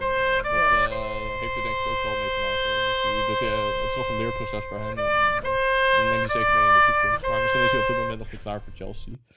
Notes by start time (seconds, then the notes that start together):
0.00 C5
0.43 D5
0.90 C5
4.96 D5
5.43 C5
6.28 D5
7.23 C5